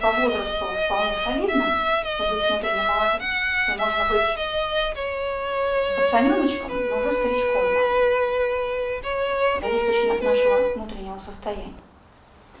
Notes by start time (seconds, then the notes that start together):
0.00 E5
0.28 D#5
1.48 E5
2.04 D#5
2.63 E5
3.19 F#5
3.78 E5
4.36 D#5
4.94 C#5
6.68 B4
9.03 C#5
9.62 A#4
10.20 B4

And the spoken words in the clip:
по возрасту вполне солидным и быть внутренне молодым, и можно быть пацаненочком, но уже старичком маленьким зависит очень от нашего внутреннего состояния.